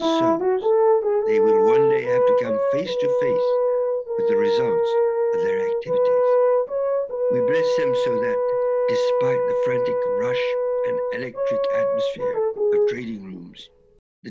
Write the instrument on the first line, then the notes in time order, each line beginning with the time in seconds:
horn
0.00 E4
0.40 F#4
0.62 A4
1.02 G#4
1.22 A4
2.03 B4
2.43 C#5
2.85 B4
4.06 A#4
5.86 B4
6.67 C#5
7.09 B4
11.33 C#5
12.18 B4
12.34 A4
12.56 G#4